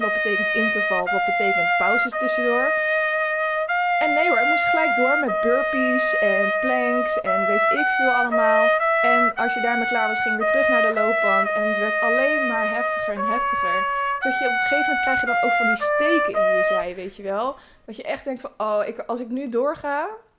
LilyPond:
\new Staff \with { instrumentName = "trumpet" } { \time 4/4 \tempo 4 = 114 dis''2 f''2 | dis''2. f''4~ | f''2 dis''2~ | dis''4.~ dis''16 e''4 fis''4 dis''16~ |
dis''8. e''4 fis''2 dis''16~ | dis''8. e''4 dis''2~ dis''16~ | dis''4 cis''2 fis''4~ | fis''4 f''4 d''4 dis''4 | }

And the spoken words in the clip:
Wat betekent interval? Wat betekent pauzes tussendoor? En nee hoor, ik moest gelijk door met burpees en planks en weet ik veel allemaal. En als je daarmee klaar was, ging je weer terug naar de loopband. En het werd alleen maar heftiger en heftiger. Tot je op een gegeven moment krijg je dan ook van die steken in je zij, weet je wel. Dat je echt denkt van, oh, ik, als ik nu doorga...